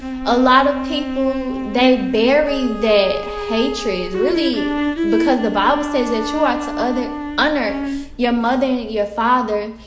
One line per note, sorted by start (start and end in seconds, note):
0.00 2.43 C4
2.46 4.14 G#4
4.14 4.32 F#4
4.32 4.53 E4
4.54 4.96 D4
4.96 5.37 E4
5.37 7.58 D4
7.63 8.05 C#4